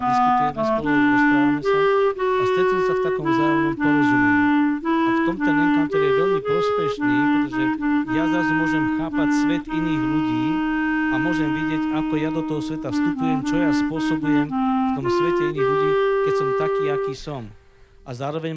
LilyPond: \new Staff \with { instrumentName = "clarinet" } { \time 4/4 \tempo 4 = 112 b4 a8 d'4. g'4 | fis'2 e'4 d'4~ | d'4 e'4 d'4 g'4 | gis'4 d'4 dis'8 d'8 dis'4~ |
dis'4 d'4 dis'2~ | dis'1 | d'8 c'8 d'4 dis'8 d'8 c'4 | f'4 g'2. | }